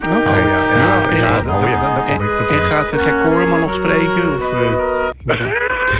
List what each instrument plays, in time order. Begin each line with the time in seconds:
0.00 bassoon D#3, clarinet D#4, oboe G4, flute A#4
1.43 bassoon G#3, clarinet B3, oboe D#4, flute G#4
2.19 clarinet G#4, oboe B4, flute D#5
2.90 bassoon A#3, clarinet C#4, oboe F#4, flute C#5
3.30 oboe G#4
3.64 bassoon F#3, clarinet F#4, oboe A#4
4.38 bassoon B3, oboe B4, flute D#5
4.77 oboe A#4